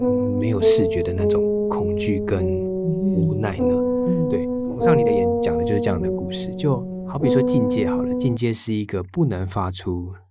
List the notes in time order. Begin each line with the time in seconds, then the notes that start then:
0.00 B3
0.59 A3
1.17 G#3
2.37 F#3
3.58 B3
4.79 A#3
5.99 F#3
7.22 B3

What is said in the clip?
没有视觉的那种恐惧跟无奈呢？嗯，对，蒙上你的眼讲的就是这样的故事，就好比说境界好了，境界是一个不能发出。